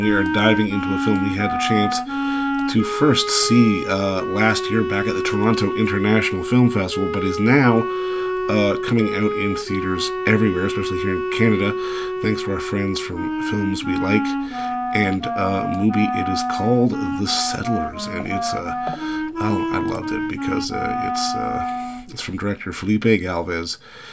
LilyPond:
\new Staff \with { instrumentName = "clarinet" } { \time 4/4 \tempo 4 = 87 dis'4 cis'4 b4 cis'4 | gis'2 fis'2~ | fis'2 gis'4 fis'4~ | fis'4 gis'4 fis'2~ |
fis'2. dis'4 | cis'4 b4 ais4 b4~ | b8 cis'8 b8 ais8 gis8 ais8 b8 dis'8 | e'4 dis'8 cis'8 b2 | }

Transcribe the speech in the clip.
We are diving into a film we had a chance to first see uh, last year back at the Toronto International Film Festival, but is now uh, coming out in theaters everywhere, especially here in Canada, thanks to our friends from Films We Like and uh, movie. It is called The Settlers, and it's a uh, well, I loved it because uh, it's uh, it's from director Felipe Galvez,